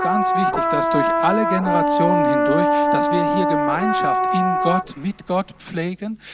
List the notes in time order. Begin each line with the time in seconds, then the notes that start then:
0.00 F#4
0.56 E4
1.63 D4
3.78 F#4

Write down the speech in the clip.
ganz wichtig, dass durch alle Generationen hindurch, dass wir hier Gemeinschaft in Gott, mit Gott pflegen,